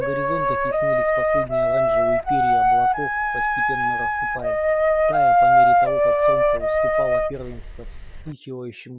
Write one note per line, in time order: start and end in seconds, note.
0.00 0.72 C#5
0.72 1.45 D#5
1.49 2.22 E5
2.24 2.93 F#5
2.93 4.39 G#5
4.40 5.12 D#5
5.12 5.85 F5
5.85 6.59 D5
6.59 7.32 D#5